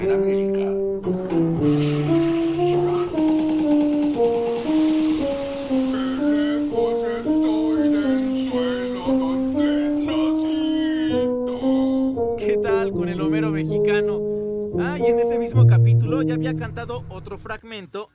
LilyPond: \new Staff \with { instrumentName = "tuba" } { \time 4/4 \tempo 4 = 116 g2 fis8 e8 d4 | e'4 f'4 dis'4 d'4 | ais4 dis'4 cis'4 c'4 | d'4 ais4 dis'4 d'8 c'8~ |
c'8 b4 c'4 d'4 dis'8~ | dis'4. b4 c'4 ais8 | gis8 g8 f8 dis4 gis4.~ | gis8 f8 ais4 ais,4 dis4 | }